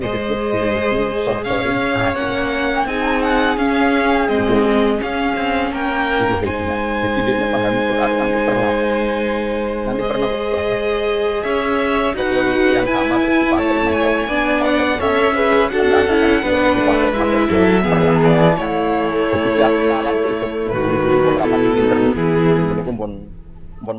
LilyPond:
<<
  \new Staff \with { instrumentName = "violin" } { \time 4/4 \tempo 4 = 84 dis''2 f''4 fis''4 | gis''8 fis''8 f''4 dis''4 f''4 | g''4 gis''2.~ | gis''2 dis''2 |
e''4 fis''4 gis''4 a''8 gis''8~ | gis''8 fis''8 e''4 fis''2 | e''4. d''8 cis''2~ | cis''4 b'4 a'4 gis'4 | }
  \new Staff \with { instrumentName = "violin" } { \time 4/4 c''2 cis''2 | gis'1 | ais'4 c''2.~ | c''1 |
cis''4 b'2 cis''4 | d''4 cis''8 b'8 a'4 b'4~ | b'8 a'8 gis'4 e'2~ | e'4 fis'4 e'8 dis'8 e'4 | }
  \new Staff \with { instrumentName = "viola" } { \time 4/4 gis'2. cis'4 | dis'4 cis'4 c'4 cis'4~ | cis'4 dis'2.~ | dis'2 gis'2~ |
gis'4 fis'4 e'2 | d'4 a'8 gis'8 fis'8 e'8 d'4 | e'4 b4 a2~ | a4. fis8 b2 | }
  \new Staff \with { instrumentName = "cello" } { \time 4/4 gis2 cis'4 ais4 | c'4 cis'4 gis4 cis'8 c'8 | ais4 gis2.~ | gis1 |
cis'4 dis'4 e'4 a4 | b4 cis'4 d'8 cis'8 b8 a8 | gis8 fis8 e4 a2~ | a4 dis4 b,4 e4 | }
>>